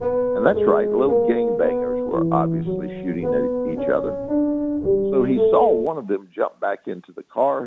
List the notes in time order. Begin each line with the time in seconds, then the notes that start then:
0.00 B3
0.54 G#3
1.08 A#3
1.59 B3
2.12 E3
2.65 F#3
3.23 B3
3.76 C#4
4.28 D4
4.84 G3
5.35 A3